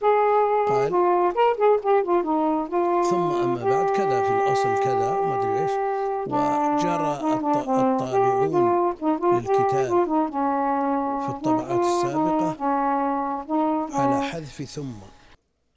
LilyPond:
\new Staff \with { instrumentName = "saxophone" } { \time 4/4 \tempo 4 = 134 gis'2 f'4 ais'8 gis'8 | g'8 f'8 dis'4 f'2 | g'1~ | g'2 d'2 |
dis'8 d'8 c'4 g'4 f'4 | dis'8 f'8 g'4 f'8 dis'8 cis'4~ | cis'4. dis'8 f'4 dis'4 | cis'2 dis'4 cis'4 | }